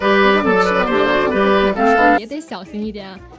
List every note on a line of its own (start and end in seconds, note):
0.00 0.44 G3
0.00 0.42 G4
0.00 0.43 B4
0.00 1.74 D5
0.42 0.88 F#3
0.42 0.86 A4
0.42 0.64 A4
0.64 0.85 B4
0.85 1.33 D3
0.85 1.09 G4
0.85 1.29 C5
1.09 1.31 F#4
1.30 1.77 G3
1.30 1.75 G4
1.30 1.74 B4
1.75 1.96 A3
1.75 1.97 C4
1.75 2.18 A4
1.75 2.18 F5
1.96 2.18 B3
1.96 2.18 D4